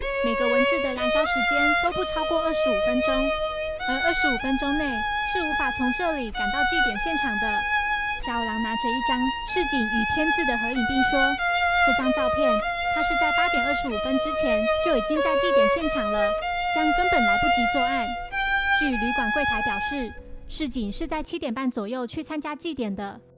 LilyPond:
\new Staff \with { instrumentName = "violin" } { \time 4/4 \tempo 4 = 95 cis''4. dis''8 f''4 dis''4~ | dis''2 fis''4 gis''4~ | gis''2 fis''4 gis''4~ | gis''4 ais''2 gis''4~ |
gis''4 fis''4 f''4 dis''4 | f''2 dis''2 | cis''4 dis''4 f''2~ | f''4 g''4 gis''2 | }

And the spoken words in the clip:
每个文字的燃烧时间都不超过二十五分钟，而二十五分钟内是无法从这里赶到祭典现场的。小狼拿着一张市井与天字的合影，并说：“这张照片。”他是在八点二十五分之前就已经在祭典现场了，将根本来不及作案。据旅馆柜台表示，市井是在七点半左右去参加祭典的，